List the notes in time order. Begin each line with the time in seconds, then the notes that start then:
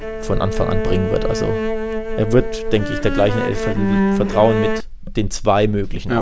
0.00 A3
2.78 D4
3.03 C#4
3.27 B3
3.53 A3
3.75 G3
4.31 A3